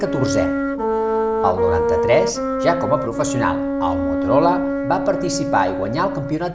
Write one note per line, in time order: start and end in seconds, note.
0.00 0.77 C#4
0.77 1.54 A3
1.55 2.32 A#3
2.33 3.09 C4
3.09 6.35 C#4